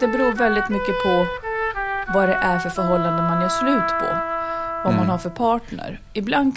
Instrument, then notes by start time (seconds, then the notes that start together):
oboe
0.00 A4
0.35 F#4
0.70 B4
1.42 A4
1.74 G4
2.06 F#4
2.74 E4